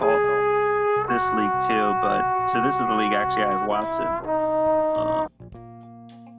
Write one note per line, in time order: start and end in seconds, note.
0.00 1.05 G#4
1.07 3.70 F#4
3.70 4.22 E4
4.23 5.28 D#4